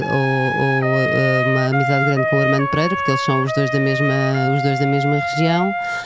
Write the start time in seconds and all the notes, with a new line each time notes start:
0.00 G#5
0.81 D#5
1.71 F5
2.15 D#5
2.58 C#5
3.46 D#5
4.34 F5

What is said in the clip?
ou, ou uh, uma amizade grande com o Armando Pereira, porque eles são os dois da mesma, os dois da mesma região.